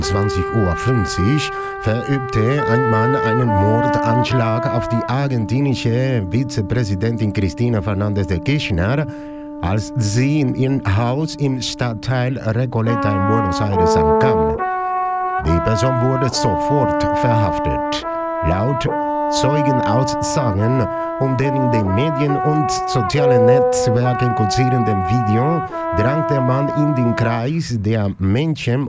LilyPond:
\new Staff \with { instrumentName = "trombone" } { \time 4/4 \tempo 4 = 70 g'2. a'4 | d'4 e'4 d'2~ | d'1~ | d'2. cis'4 |
a4 fis'4 e'4 d'4~ | d'4 e'4 d'2 | e'4 d'8 e'8 fis'4 b4 | fis'2 e'2 | }